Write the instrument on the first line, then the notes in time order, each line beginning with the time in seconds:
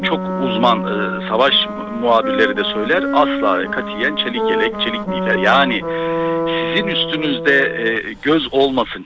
bassoon
0.00 F#3
1.47 G#3
2.20 C4
2.54 G#3
2.91 C#4
3.63 G#3
4.34 A3
4.71 G#3
5.05 F#3
5.79 E3